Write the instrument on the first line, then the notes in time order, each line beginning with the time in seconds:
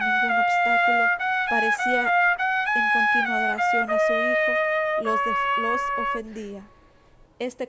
trumpet
0.00 F#5
0.29 F5
1.19 F#5
1.47 G#5
1.78 F#5
2.05 F5
2.38 F#5
2.66 G#5
3.25 F#5
3.57 F5
3.87 D#5
5.04 C#5